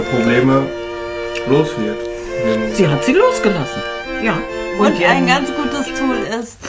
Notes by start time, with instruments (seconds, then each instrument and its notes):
0.00 cello A3, viola F4, violin C5 F5
0.45 cello A#3, violin A#4 D5
2.26 cello A3, violin C5
2.70 cello A#3, violin A#4 D5
3.14 cello A3, violin C5 F5
3.59 cello A#3, violin D5 G5
4.04 cello C4, viola E4, violin C5
4.27 cello A#3
4.48 cello A3, viola F4, violin A5
4.72 cello G3
4.96 cello F3
5.17 violin D5
5.31 violin E5
5.39 cello A#3, violin D5 G5
5.85 cello C4, viola E4, violin C5
6.08 violin G4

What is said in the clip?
Probleme los wird. Sie hat sie losgelassen. Ja. Und, jetzt? ein ganz gutes Tool ist